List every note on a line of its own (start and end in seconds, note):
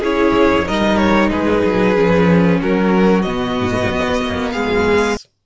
0.00 0.65 C#4
0.00 0.66 E4
0.00 0.65 G#4
0.00 0.67 C#5
0.66 1.29 G3
0.66 1.95 D#4
0.66 1.30 A#4
0.66 0.96 D#5
0.96 1.29 C#5
1.29 1.62 G#3
1.29 2.59 G#4
1.29 2.60 B4
1.64 1.97 F#3
1.95 2.61 F3
1.95 3.24 C#4
2.60 3.26 F#3
2.60 4.52 F#4
2.60 3.22 A#4
3.22 3.88 B2
3.22 5.17 B3
3.22 4.51 D#5
3.88 4.20 B3
4.22 4.55 A#3
4.51 5.17 G#3
4.51 5.17 G#4
4.51 5.16 F5